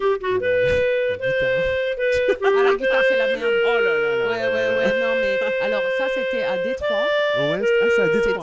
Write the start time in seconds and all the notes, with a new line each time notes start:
0.00 G4
0.21 F#4
0.40 B4
1.19 C5
1.97 B4
2.39 G4
2.80 C5
3.40 A#4
4.39 C5
6.80 D5
7.59 A#4